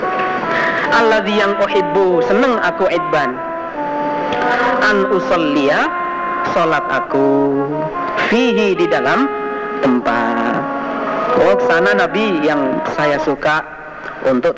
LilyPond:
\new Staff \with { instrumentName = "trombone" } { \time 4/4 \tempo 4 = 144 fis'4 e'4 d'4 e'4 | d'4 b4 e'4 f'4 | e'4 d'2 c'4~ | c'2 f'2~ |
f'4 dis'4 cis'8 dis'8 f'4 | ais'4 gis'2. | cis'2. b4~ | b4 cis'4 dis'4 e'8 dis'16 cis'16 | }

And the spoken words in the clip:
Alladzi yang uhibbu seneng aku idban. An usalliya salat aku fihi di dalam tempat. Oh sana nabi yang saya suka untuk